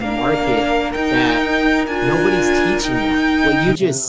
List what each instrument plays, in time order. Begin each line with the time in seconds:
0.00 cello A#3, viola D4, violin A#4 F5
0.91 cello D#4, viola D#4, violin G5
1.87 cello D4, viola F4, violin G#5
2.82 cello D#4, viola D#4, violin G5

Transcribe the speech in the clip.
the market that nobody's teaching that. What you just